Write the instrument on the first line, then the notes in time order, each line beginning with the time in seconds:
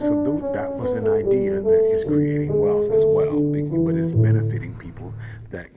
tuba
0.00 D4
0.40 C#4
0.81 B3
1.01 A3
1.25 G3
1.63 A3
2.06 D3
2.48 G#3
2.89 A3
3.29 D3
3.70 E3
4.14 A2